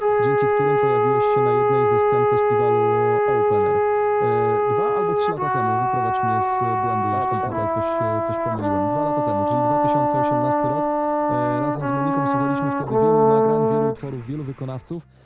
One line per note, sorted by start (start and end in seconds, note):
0.00 5.36 G#4
5.36 7.50 F#4
7.50 8.58 E4
8.58 11.79 D4
11.79 12.86 C#4
12.89 13.96 A3